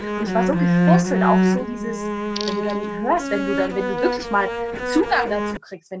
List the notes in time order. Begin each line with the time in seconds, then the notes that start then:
0.00 G#3
0.26 F#3
0.53 F3
1.05 F#3
1.58 G#3
3.18 C#4
3.70 B3
4.20 A#3
4.79 B3
5.03 A#3
5.27 G#3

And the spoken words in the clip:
Und ich war so gefesselt, auch so dieses, wenn du dann hörst, wenn du dann, wenn du wirklich mal Zugang dazu kriegst, wenn